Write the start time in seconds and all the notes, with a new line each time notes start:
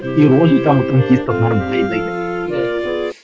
0.00 C3 E4 G4 C5
0.63 C4
0.95 A#3 D4
1.25 A3 C4 F4 F5
1.57 G3 G4
1.87 F3 F4 A4
2.49 A#3 A#4 D5
2.84 B3 G#4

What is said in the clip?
И рожи там у танкистов нормальные. Да.